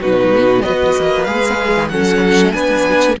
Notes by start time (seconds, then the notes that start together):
0.00 B2 D#4 F#4 B4
0.62 B3 F#4 B4 D#5
0.97 A#3
1.24 G#3 G#4 F5
1.88 F#3 C#4 A4 F#5
2.52 B3 D4 B4 G#5